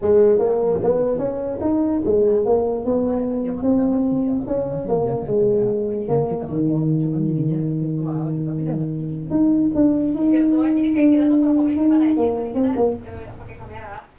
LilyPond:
\new Staff \with { instrumentName = "tuba" } { \time 4/4 \tempo 4 = 148 gis4 ais4 b4 cis'4 | dis'4 gis4 ais4 b4~ | b4 c'2 cis'4 | ais4 gis2 ais4 |
dis1~ | dis2. dis'4 | d'4 dis'2 d'4~ | d'4 dis'4 ais4 c'8 ais8 | }